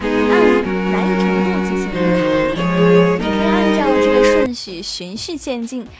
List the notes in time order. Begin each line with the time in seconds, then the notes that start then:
0.00 G#3 B3 D#4 G#4
0.31 F4
0.63 F#3 C#4 F#4 A#4
1.92 F3 D#4 C5
2.19 D#3
2.55 F3 G#3 G#4 C#5
3.19 G3 D#4 A#4 D#5
3.82 G#3 G#4 C5